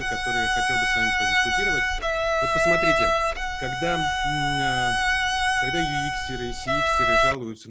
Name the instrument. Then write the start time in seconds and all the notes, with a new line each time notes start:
violin
0.00 F#5
2.02 E5
3.36 F#5
6.66 E5